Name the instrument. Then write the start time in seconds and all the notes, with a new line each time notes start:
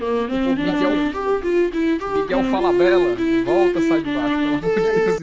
viola
0.00 A#3
0.28 C4
0.56 D4
1.13 G4
1.42 F4
1.73 E4
2.00 G4
2.29 C4
2.58 F4
3.17 E4
3.46 F4
3.74 E4
4.04 D4
4.62 A4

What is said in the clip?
pro povo Miguel, brasileiro. Miguel Falabella, volta sai de baixo, pelo amor é de Deus, isso.